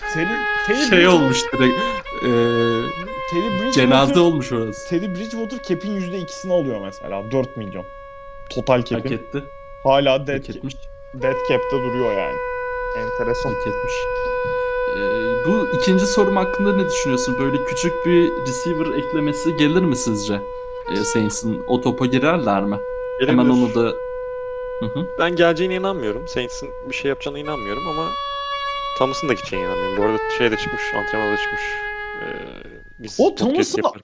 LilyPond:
\new Staff \with { instrumentName = "oboe" } { \time 4/4 \tempo 4 = 59 gis'4 ais'8 c''8 cis''4 c''4 | cis''1~ | cis''2. b'4~ | b'1~ |
b'1~ | b'8 ais'8 b'2.~ | b'2. cis''4~ | cis''4 b'8 a'8 gis'2 | }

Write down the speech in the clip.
Terry, Terry Şey Bridgewater- olmuş direkt. e, Bridgewater, cenaze olmuş orası. Teddy Bridgewater cap'in %2'sini alıyor mesela. 4 milyon. Total Hak cap'in. etti. Hala dead, Hak etmiş. dead cap'te duruyor yani. Enteresan. Hak etmiş. E, bu ikinci sorum hakkında ne düşünüyorsun? Böyle küçük bir receiver eklemesi gelir mi sizce? E, Saints'in o topa girerler mi? Hemen Gelebilir. onu da Hı hı. Ben geleceğine inanmıyorum. Saints'in bir şey yapacağına inanmıyorum ama Thomas'ın da gideceğine inanmıyorum. Bu arada şey de çıkmış, antrenmana da çıkmış. Ee, biz O Thomas'ın.